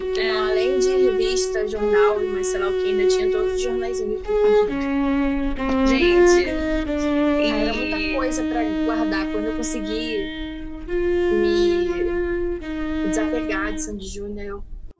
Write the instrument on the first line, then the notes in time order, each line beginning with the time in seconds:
viola
0.00 F#4
1.76 G#4
2.15 F#4
4.25 G#4
4.68 C#4
5.57 C4
6.00 F4
6.45 D#4
6.86 D4
7.74 D#4
10.86 F4
12.60 D#4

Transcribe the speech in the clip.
Então, além de revista, jornal e mais sei lá o que, ainda tinha todos os jornaizinhos do. Gente, e... Era muita coisa para guardar. Quando eu consegui me desapegar de Sandy Júnior, eu